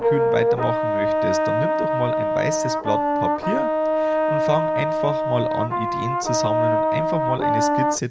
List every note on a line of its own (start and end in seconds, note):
0.00 0.57 A#3
0.58 2.83 D#4
2.83 3.41 D4
3.42 5.70 D#4
5.70 6.25 F4
6.25 7.39 D#4
7.41 7.98 D4